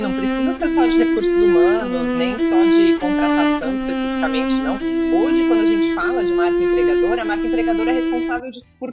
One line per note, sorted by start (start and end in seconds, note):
0.00 0.59 C4
0.59 1.19 E4
1.20 1.79 F4
1.79 2.38 B3
2.38 2.98 E4
3.01 3.61 D4
3.62 4.80 C4
4.80 6.00 E4
6.01 7.21 F4
7.21 8.40 E4